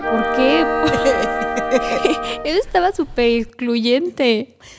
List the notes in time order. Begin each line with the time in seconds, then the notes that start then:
0.00 D#3 A#3 G4 D#5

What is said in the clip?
¿Por qué? Él estaba súper excluyente.